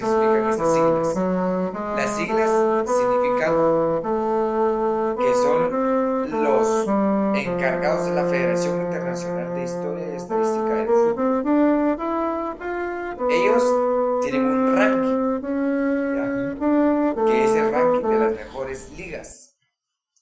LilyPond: \new Staff \with { instrumentName = "bassoon" } { \time 4/4 \tempo 4 = 105 a4 e4 fis4 gis4 | a4 b4 e4 a4~ | a4 b4 c'4 a4 | g4 f2.~ |
f2 a4 ais8 c'8 | d'4 e'4 f'4 b4~ | b4 c'2 cis'4~ | cis'4 d'4 a4 b8 a8 | }